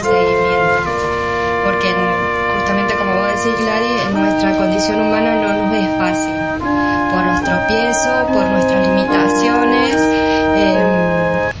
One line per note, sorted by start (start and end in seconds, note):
0.00 0.85 A3
0.00 4.11 F4
0.00 0.84 C5
0.00 0.85 F5
0.84 4.13 A#3
0.84 8.24 A#4
0.84 4.14 D5
4.13 6.59 D#4
4.13 6.61 G5
6.60 7.44 D4
6.60 7.42 F4
6.60 7.41 G#5
7.41 8.26 C#4
7.41 9.07 D#4
7.41 8.24 G5
8.26 9.05 C4
8.26 9.09 C5
8.26 9.90 G#5
9.05 9.87 D4
9.05 9.89 F4
9.05 10.70 A#4
9.88 10.71 D#4
9.88 11.51 D#4
9.88 10.72 G5
10.70 11.51 G#3
10.70 11.51 C5
10.70 11.51 G#5